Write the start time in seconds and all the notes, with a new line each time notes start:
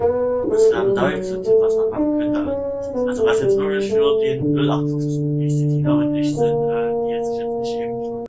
0.00 B3
0.49 A3
0.75 G3
0.99 F#3
1.44 A3
1.95 D4
2.45 C#4
2.93 B3
3.17 A3
3.42 G3
3.89 A3
4.40 D3
5.84 D4
6.36 A#3